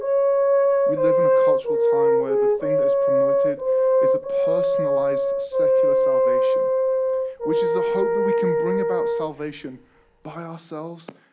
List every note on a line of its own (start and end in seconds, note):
0.00 0.96 C#5
0.96 1.61 C5
1.64 2.26 A#4
2.26 2.58 G#4
2.60 3.57 C#5
3.57 4.22 C5
4.22 5.51 C#5
5.51 7.39 C5
7.39 9.33 A#4